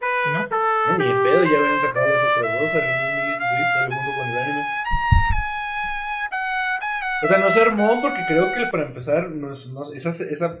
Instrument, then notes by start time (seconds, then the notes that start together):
trumpet
0.01 B4
0.51 A4
0.99 G4
1.45 C5
1.95 D5
2.42 E5
3.39 F5
3.90 G#5
4.85 A#5
5.31 G#5
6.31 F#5
6.80 G#5
7.01 F#5
7.24 E5
7.77 F#5